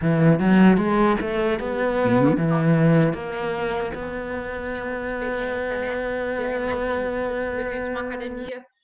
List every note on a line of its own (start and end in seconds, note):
0.01 0.39 E3
0.39 0.77 F#3
0.77 1.16 G#3
1.20 1.59 A3
1.59 2.37 B3
2.37 3.13 E3
3.13 3.92 A#3
3.94 8.48 B3